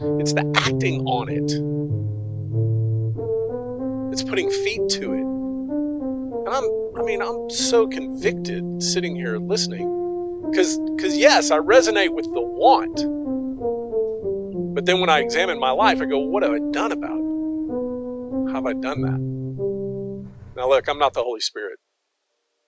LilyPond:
\new Staff \with { instrumentName = "tuba" } { \time 4/4 \tempo 4 = 95 d4 c4 d4 gis,4 | a,4 a8 b8 c'4 g'8 g8 | c'4 d'8 c'8 ais8 a8 ais4 | c'4 f2~ f8 f'8~ |
f'8 dis'4 d'4 e'4 f'8 | e'8 d'8 c'8 ais8 a8 g8 f4 | ais4 c'4 d'4 dis'4 | b4 c'4 c4 g4 | }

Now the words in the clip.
it's the acting on it. It's putting feet to it. And I'm I mean, I'm so convicted sitting here listening cuz cuz yes, I resonate with the want. But then when I examine my life, I go, what have I done about it? How have I done that? Now look, I'm not the Holy Spirit.